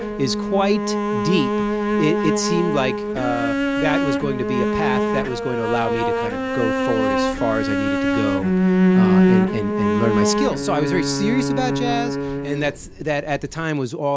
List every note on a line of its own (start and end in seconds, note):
0.00 3.16 G#3
3.19 4.20 C#4
4.20 5.25 G#3
5.26 6.30 A#3
6.30 7.35 C4
7.36 8.41 C#4
8.42 9.47 F#3
9.47 10.53 G#3
10.54 12.64 C#3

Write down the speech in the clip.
is quite deep. It, it seemed like uh, that was going to be a path that was going to allow me to kind of go forward as far as I needed to go. Uh, and, and and learn my skills. So I was very serious about jazz, and that's that at the time was all